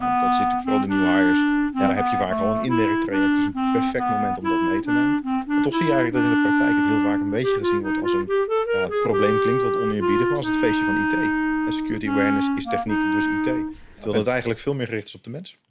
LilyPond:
\new Staff \with { instrumentName = "clarinet" } { \time 4/4 \tempo 4 = 140 b4. c'8 d'2 | c'8 b8. a4 e'4 d'8.~ | d'16 c'4 b4 e'4 d'8.~ | d'16 c'8 d'8 e'4 d'4.~ d'16~ |
d'4~ d'16 g'8 f'8 dis'8 f'8 g'8 a'16~ | a'16 ais'8 gis'8 g'2 f'8.~ | f'16 dis'2.~ dis'8. | cis'4. ais8 dis'2 | }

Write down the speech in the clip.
Want dat zit natuurlijk vooral de nieuwe hires. Ja. daar heb je vaak al een inwerktraject. Dus een perfect moment om dat mee te nemen. En toch zie je eigenlijk dat in de praktijk het heel vaak een beetje gezien wordt als een... Ja, het probleem klinkt wat oneerbiedig, maar als het feestje van IT. Security awareness is techniek, dus IT. Terwijl het eigenlijk veel meer gericht is op de mens.